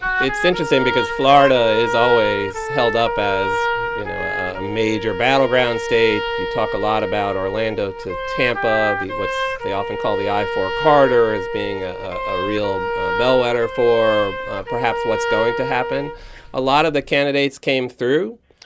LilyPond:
\new Staff \with { instrumentName = "oboe" } { \time 4/4 \tempo 4 = 119 fis'8 gis'8 ais'4. c''8 ais'4~ | ais'4 a'4 ais'2 | gis'4 ais'2.~ | ais'1 |
c''4 g'4 c''4 ais'4~ | ais'1 | c''4 ais'2 c''4~ | c''4 ais'2. | }